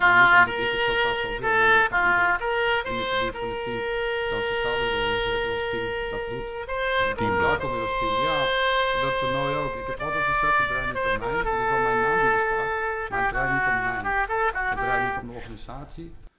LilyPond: \new Staff \with { instrumentName = "oboe" } { \time 4/4 \tempo 4 = 126 f'4 ais'2 a'4 | f'4 ais'4 c''4 ais'4~ | ais'1~ | ais'2 c''4 ais'4 |
c''1~ | c''4 d''2 c''8 ais'8 | a'2.~ a'8 g'8 | fis'4. g'8 a'8 fis'8 g'4 | }